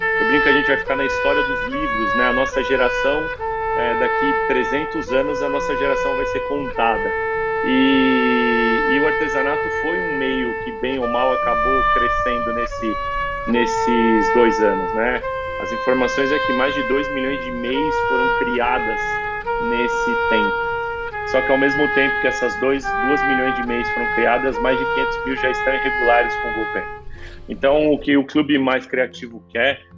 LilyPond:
\new Staff \with { instrumentName = "oboe" } { \time 4/4 \tempo 4 = 71 a'4 b'4 cis''4 b'4 | a'2 b'2 | a'1~ | a'4 d''2 cis''4 |
a'2 c''2~ | c''4 ais'4 gis'4 ais'4~ | ais'4 gis'2 g'4 | gis'4 ais'4 gis'2 | }